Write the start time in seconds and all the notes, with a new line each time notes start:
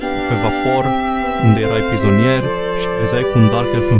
0.00 B3 D4 G4 F5
0.80 C4 E5
1.21 B3
1.59 A3 C5 F5
1.99 G3 E5
2.40 F3 A4 D5
3.19 G3 G4 B4
3.60 F4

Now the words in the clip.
pe vapor, unde erai prizonier și te trezeai cu un Dark Elf în